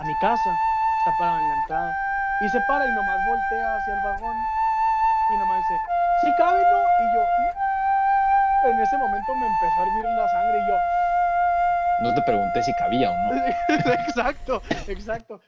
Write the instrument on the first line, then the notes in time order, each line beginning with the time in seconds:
flute
0.00 A5
1.69 G5
4.22 A5
5.86 F5
7.54 G5
9.20 A5
10.02 F5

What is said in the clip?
a mi casa. Está parado en la entrada. Y se para y nomás voltea hacia el vagón y nomás dice, si cabe, no. Y yo, mm". en ese momento me empezó a hervir la sangre y yo. No te pregunté si cabía o no. exacto, exacto.